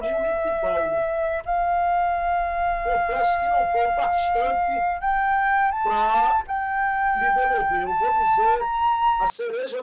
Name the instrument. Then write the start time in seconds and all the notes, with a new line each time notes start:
flute
0.00 E5
1.45 F5
5.01 G5
5.71 A5
6.47 G5
7.85 A5
8.59 A#5